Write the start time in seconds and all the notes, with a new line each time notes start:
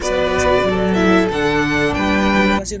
0.00 B3 F#4 B4 D5
0.63 F#3
0.69 A4
0.93 E4 E5
1.30 D3 D4 F#5
1.94 G3 B4 G5